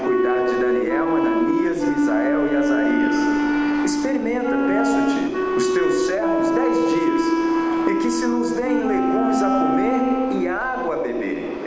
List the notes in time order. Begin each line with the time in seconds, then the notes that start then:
0.00 F#4
0.86 E4
1.77 D4
4.40 C#4
5.31 F#4
6.18 E4
8.61 D4
8.81 C4